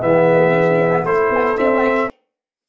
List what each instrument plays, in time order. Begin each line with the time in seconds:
0.00 tuba E3, trombone B3, horn G#4, trumpet E5
1.04 tuba A3, trombone E4, horn A4, trumpet C5
1.30 tuba B3
1.56 trombone C4, tuba C4, trumpet E5